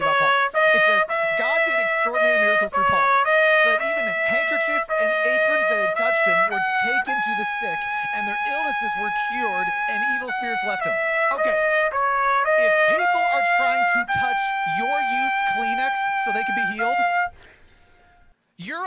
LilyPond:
\new Staff \with { instrumentName = "trumpet" } { \time 4/4 \tempo 4 = 111 cis''4 dis''4 e''2 | dis''4 cis''4 dis''4 e''4~ | e''4 dis''2 e''4 | fis''4 gis''2.~ |
gis''2. fis''4 | e''4 dis''4 cis''4 dis''4 | f''2 g''2~ | g''2. f''4 | }